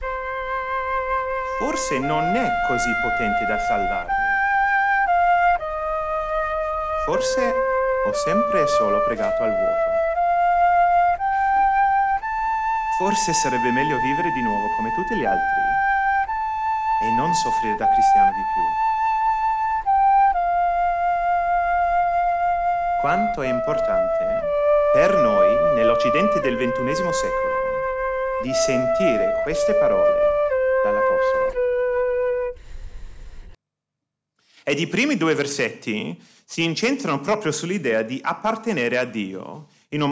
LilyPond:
\new Staff \with { instrumentName = "flute" } { \time 4/4 \tempo 4 = 59 c''2 f''2 | g''4 f''8 dis''4. c''4 | d''4 e''4 f''4 g''4 | a''2. g''4 |
a''4. g''8 a''4. g''8 | f''2. e''4 | d''2 c''2 | e''4 d''4 c''4 b'4 | }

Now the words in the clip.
forse non è così potente da salvarmi, forse ho sempre e solo pregato al vuoto. Forse sarebbe meglio vivere di nuovo come tutti gli altri e non soffrire da cristiano di più. Quanto è importante per noi nell'Occidente del XXI secolo di sentire queste parole dall'Apostolo. Ed i primi due versetti si incentrano proprio sull'idea di appartenere a Dio in un